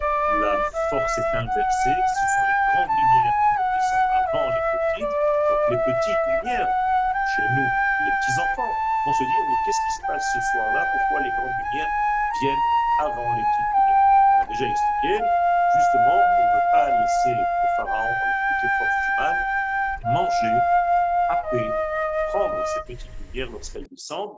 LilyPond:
\new Staff \with { instrumentName = "flute" } { \time 4/4 \tempo 4 = 84 d''4 e''4 fis''4 g''4 | a''8 gis''8 fis''4 e''4 d''4 | e''4 fis''4 g''2 | a''2 g''2~ |
g''16 gis''4 ais''4 gis''4 g''8.~ | g''16 gis''4 f''2~ f''8.~ | f''4 g''2. | f''2 dis''2 | }